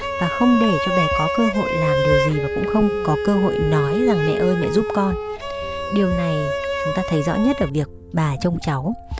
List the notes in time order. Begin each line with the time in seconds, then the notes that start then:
0.00 C#5
1.53 C5
2.31 G#4
5.40 C#5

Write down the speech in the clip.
và không để cho bé có cơ hội làm điều gì và cũng không có cơ hội nói rằng mẹ ơi mẹ giúp con điều này chúng ta thấy rõ nhất ở việc bà trông cháu